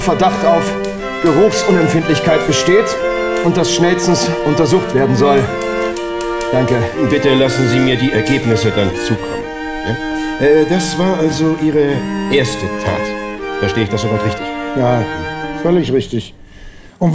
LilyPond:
<<
  \new Staff \with { instrumentName = "violin" } { \time 4/4 \tempo 4 = 121 d''2 e''4 f''4 | g''8 f''8 e''4 f''4 d''4~ | d''2~ d''8 dis''8 f''4 | d''2 c''4 f''4 |
g''4 f''4 gis''8 ais''8 g''4~ | g''1 | ais''4 gis''2 g''4 | f''2 g''2 | }
  \new Staff \with { instrumentName = "violin" } { \time 4/4 b'2 c''2 | d''4 c''2 ais'4~ | ais'2. c''4 | ais'2 g'8 a'8 ais'4~ |
ais'1~ | ais'1~ | ais'4 c''2 g'4 | c''4 ais'2. | }
  \new Staff \with { instrumentName = "viola" } { \time 4/4 g'2. a'4 | g'2 f'2~ | f'2 g'4 f'4~ | f'2 dis'4 f'4 |
dis'4 d'8 dis'8 f'8 d'8 dis'4~ | dis'1~ | dis'1~ | dis'4 d'4 dis'4 d'4 | }
  \new Staff \with { instrumentName = "cello" } { \time 4/4 g2 c'8 b8 a4 | b4 c'8 ais8 a4 ais4~ | ais4. a8 g4 a4 | ais2 c'4 d'4 |
dis'4 ais8 c'8 d'8 ais8 dis'4~ | dis'4 dis2. | g4 gis2 ais4 | gis4 ais4 dis2 | }
>>